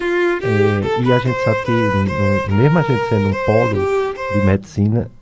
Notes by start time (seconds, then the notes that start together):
0.00 F4
0.40 G4
0.82 A4
1.04 B4
1.26 C5
1.64 B4
2.07 C5
2.49 A#4
3.32 C5
3.73 G4
4.16 C5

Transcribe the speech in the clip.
é, e a gente sabe que, no, mesmo a gente sendo um polo de medicina,